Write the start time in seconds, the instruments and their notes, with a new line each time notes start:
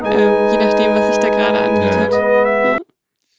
0.00 tuba G#3, trombone D#4, horn B4, trumpet G#5
2.08 trombone B3, trumpet D#5
2.44 trumpet E5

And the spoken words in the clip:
ähm, je nachdem, was sich da gerade anbietet. Ja.